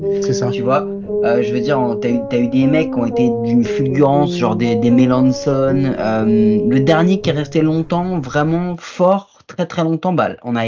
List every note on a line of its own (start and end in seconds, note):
0.00 1.03 G3
1.06 2.09 G#3
2.09 2.60 C#4
2.61 3.11 C4
3.11 3.62 A#3
3.63 3.88 G#3
3.88 4.12 F#3
4.12 4.62 F3
4.62 4.88 A#3
4.88 5.13 C4
5.13 5.65 C#4
5.67 6.19 F#3
6.20 7.23 G#3
7.24 7.75 C#3